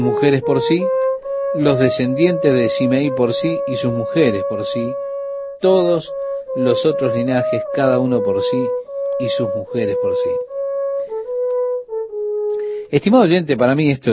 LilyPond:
\new Staff \with { instrumentName = "horn" } { \time 4/4 \tempo 4 = 149 gis'4 ais'4 c''4 cis''4 | dis''4 cis''2~ cis''8 c''8 | cis''1~ | cis''2 dis''4 cis''4 |
c''4 cis''4 dis''4 cis''4 | b'2 cis''2 | b'2 cis''4. a'8 | b'4. a'8 gis'2 | }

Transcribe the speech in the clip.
mujeres por sí, los descendientes de Simeí por sí y sus mujeres por sí, todos los otros linajes, cada uno por sí y sus mujeres por sí. Estimado oyente, para mí esto